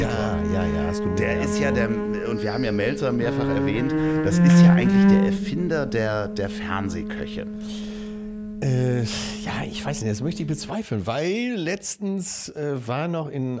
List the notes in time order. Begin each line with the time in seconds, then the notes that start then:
0.01 G#3
3.21 C#3
3.77 D#3
4.31 F3
4.83 G3
5.36 G#3